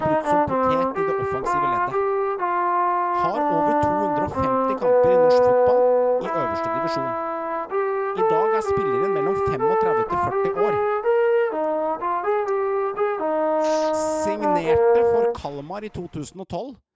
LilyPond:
\new Staff \with { instrumentName = "trombone" } { \time 4/4 \tempo 4 = 125 dis'8 d'8 c'4 g'4 f'4 | g'4 f'2 d'4~ | d'4 c'4 b2~ | b4 e'2. |
g'4 a'4 g'2 | a'4 f'8 g'8 gis'4 ais'4 | dis'4 f'8 gis'8 g'4 gis'8 dis'8~ | dis'2 d'8 ais4. | }